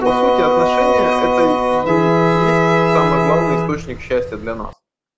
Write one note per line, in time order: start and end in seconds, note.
0.00 1.85 B3
0.00 1.85 F#4
0.00 3.73 B4
0.00 1.85 D#5
1.85 3.70 E3
1.85 3.72 G#4
1.85 3.70 E5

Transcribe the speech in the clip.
по сути, отношения– это и есть самый главный источник счастья для нас